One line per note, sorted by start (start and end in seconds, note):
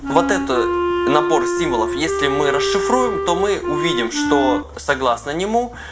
0.00 0.50 C#4
0.50 2.03 F4
2.03 3.59 G4
3.60 4.11 F4
4.11 4.62 D4